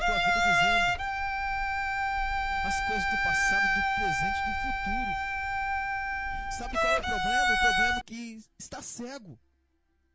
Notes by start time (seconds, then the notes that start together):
0.00 F5
0.98 G5
6.74 E5
7.03 F#5